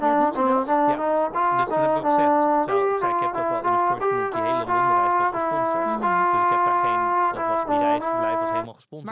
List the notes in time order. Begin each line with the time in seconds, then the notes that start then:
0.00 D4
0.35 C4
0.66 D4
0.97 D#4
1.34 F4
1.70 D#4
2.02 D4
2.68 G4
3.01 F4
3.33 E4
3.63 F4
4.00 G4
4.33 E4
4.67 F4
5.32 E4
6.02 F4
7.35 E4
7.67 D4
7.99 E4